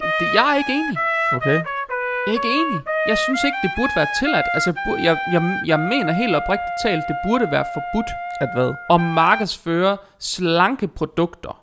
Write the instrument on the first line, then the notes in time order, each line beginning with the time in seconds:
trumpet
0.00 D#5
0.46 G#5
0.94 E5
1.40 D#5
1.64 C#5
1.89 B4
2.34 C#5
2.85 D#5
3.33 F5
3.52 G5
3.75 G#5
4.24 F5
4.75 G5
5.68 F5
8.97 G5